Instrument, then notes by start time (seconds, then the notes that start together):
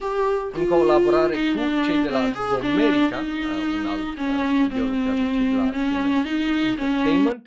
viola
0.00 G4
0.55 F4
1.33 D#4
1.55 D4
2.09 C4
2.34 G#4
2.61 D4
3.11 D#4
4.17 C#4
4.70 C4
5.72 C#4
6.24 D#4
6.77 C#4